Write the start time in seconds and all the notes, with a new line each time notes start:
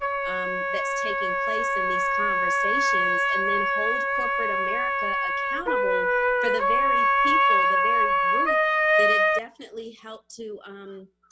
0.00 C#5
5.66 B4
6.59 C#5
8.45 D#5